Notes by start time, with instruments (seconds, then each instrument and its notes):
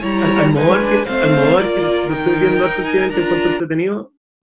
0.00 cello G3, viola E4, violin C#5 A#5
0.53 cello G#3, viola D#4, violin B4 G#5
0.80 viola D4
1.05 cello A3, viola C4, violin C5 F5
1.57 cello A#3, viola F4, violin A#4 D5
2.10 cello D#3, viola D#4, violin G5
2.61 cello D#4
2.84 violin G#5
3.10 cello D4, viola F4, violin A#5